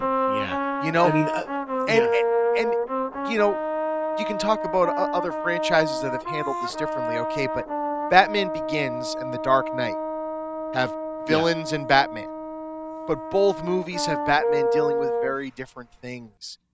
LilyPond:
\new Staff \with { instrumentName = "trombone" } { \time 4/4 \tempo 4 = 125 c'4 cis'4 dis'4 cis'8 c'8 | ais2 c'8 cis'8 dis'4~ | dis'2 d'4 dis'4~ | dis'4 f'4 dis'2 |
d'4 dis'2.~ | dis'1~ | dis'1~ | dis'4 d'4 ais2 | }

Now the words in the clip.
Yeah, You know, I mean, uh, and, yeah. and and you know you can talk about o- other franchises that have handled this differently okay but batman begins and the dark knight have villains and batman but both movies have batman dealing with very different things